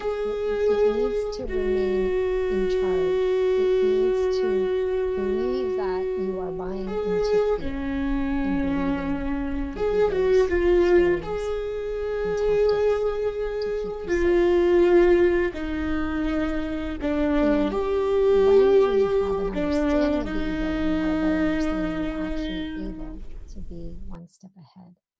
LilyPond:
\new Staff \with { instrumentName = "viola" } { \time 4/4 \tempo 4 = 83 gis'2 fis'2~ | fis'1~ | fis'4. gis'4 cis'4.~ | cis'4. gis'8 fis'8 f'4 gis'8~ |
gis'2.~ gis'8 f'8~ | f'4. dis'2 d'8~ | d'8 g'2~ g'8 d'4 | dis'1 | }